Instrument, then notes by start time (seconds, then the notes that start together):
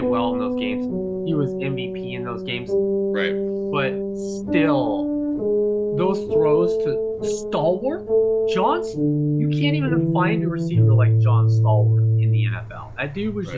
tuba
0.00 B3
0.89 F#3
2.67 G3
4.47 D4
5.38 G#3
6.28 A3
7.19 G#3
8.06 A3
8.94 D3
9.87 E3
10.73 A2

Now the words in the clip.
well in those games. He was MVP in those games, Right. but still, those throws to Stallworth, John's, you can't even find a receiver like John Stallworth in the NFL. That dude was Right.